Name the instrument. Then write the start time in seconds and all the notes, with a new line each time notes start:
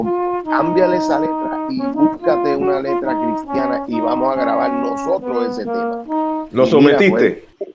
saxophone
0.00 F4
0.42 D#4
1.74 C#4
1.93 D#4
2.18 F4
2.57 F#4
2.83 F4
3.01 D#4
3.43 C#4
3.88 D#4
4.30 C#4
5.19 B3
5.62 A#3
6.05 D#4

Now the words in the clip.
cámbiale esa letra y búscate una letra cristiana y vamos a grabar nosotros ese tema. ¿Lo sometiste?